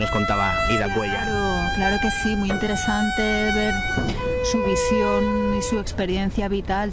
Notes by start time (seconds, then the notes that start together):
0.00 E5
0.84 G5
2.47 F#5
4.16 B4